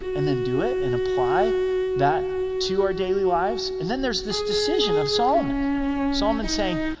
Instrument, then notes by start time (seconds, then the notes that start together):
viola
0.01 F#4
4.30 G#4
5.33 C#4
6.43 D#4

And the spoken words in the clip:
and then do it and apply that to our daily lives. And then there's this decision of Solomon. Solomon saying,